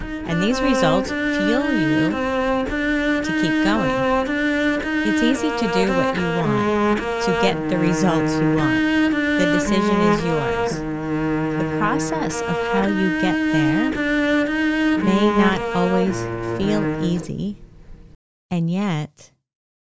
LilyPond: \new Staff \with { instrumentName = "cello" } { \time 4/4 \tempo 4 = 112 dis'8 d'8 c'4 d'4 dis'4 | c'4 d'4 dis'4 c'4 | d'4 dis'4 ais4 c'8 ais8 | gis4 ais4 dis2 |
dis'4 d'4 gis4 ais4 | dis2. ais4 | dis'2 d'4 dis'4 | gis4 ais4 ais,4 dis4 | }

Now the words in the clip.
And these results fuel you to keep going. It's easy to do what you want, to get the results you want. The decision is yours. The process of how you get there may not always feel easy, and yet,